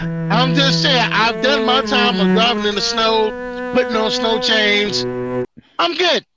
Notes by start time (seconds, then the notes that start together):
0.00 E3
1.25 A3
1.83 G#3
2.10 F#3
2.42 G#3
2.72 A#3
3.03 B3
4.86 B2